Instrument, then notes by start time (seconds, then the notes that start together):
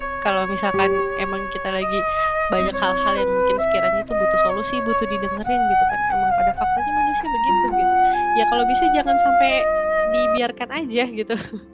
flute
0.00 C#5
1.79 D#5
2.72 C#5
3.16 B4
3.58 E5
4.08 D#5
4.48 C#5
5.44 F#5
5.89 G#5
6.10 F#5
6.30 F5
6.55 F#5
6.77 G#5
7.24 A#5
7.70 F#5
8.12 G#5
8.57 F#5
9.05 F5
9.48 D#5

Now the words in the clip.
kalau misalkan emang kita lagi banyak hal-hal yang mungkin sekiranya itu butuh solusi butuh didengerin gitu kan emang pada faktanya manusia begitu gitu. Ya kalau bisa jangan sampai dibiarkan aja gitu.